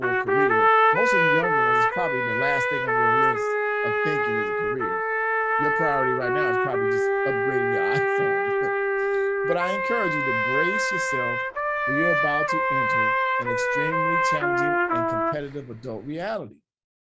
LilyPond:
\new Staff \with { instrumentName = "trumpet" } { \time 4/4 \tempo 4 = 125 fis'8 g'8 a'4 b'4 a'4 | b'2 a'4 gis'4~ | gis'2 a'2~ | a'4 fis'4 g'2~ |
g'1 | c''1 | d''2 c''2 | b'4 c''4 f'4 e'4 | }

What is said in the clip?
or career. Most of the younger ones, is probably the last thing on your list of thinking is a career your priority right now is probably just upgrading your iPhone. but I encourage you to brace yourself for you're about to enter an extremely challenging and competitive adult reality.